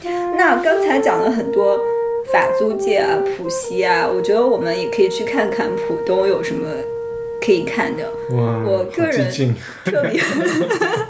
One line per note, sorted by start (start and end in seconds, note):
0.03 0.67 F4
0.67 0.90 G4
0.90 1.36 A4
1.36 2.26 A#4
2.26 2.69 C5
2.69 3.37 G4
3.42 3.63 C5
3.63 9.31 A#4